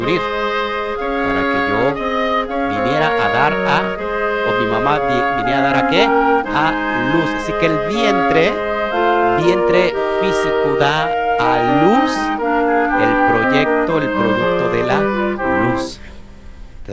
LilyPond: <<
  \new Staff \with { instrumentName = "flute" } { \time 4/4 \tempo 4 = 121 dis''2 f''2 | dis''4 f''2 dis''4~ | dis''2 f''2 | g''4 gis''2 dis''4 |
f''4 dis''4 f''4 d''4 | dis''2 f''4 g''4~ | g''16 gis''16 g''8 f''4 g''4 dis''4 | c''4 d''2 c''4 | }
  \new Staff \with { instrumentName = "oboe" } { \time 4/4 c''2 cis''2 | dis''4 cis''2. | c''2 cis''4 gis'4 | ais'4 c''2. |
cis''4 c''2 ais'4~ | ais'2. dis''4~ | dis''4 ais'8 gis'8 g'2 | c''2 b'4 g'4 | }
  \new Staff \with { instrumentName = "clarinet" } { \time 4/4 gis'1~ | gis'2 ais'2 | gis'2. cis'4~ | cis'4 dis'2 gis'4~ |
gis'2 f'2 | g'2 ais'2 | dis'4 d'2 c'8 d'8 | dis'4 gis'4 g'8 f'8 e'4 | }
  \new Staff \with { instrumentName = "bassoon" } { \time 4/4 gis2 cis'2 | c'4 cis'8 c'8 ais8 gis8 fis4 | gis2 cis4 cis'8 c'8 | ais4 gis2. |
cis'4 gis4 a4 ais4 | dis2. dis'8 d'8 | c'8 gis8 ais4 b4 c'8 ais8 | gis8 g8 f4 g4 c4 | }
>>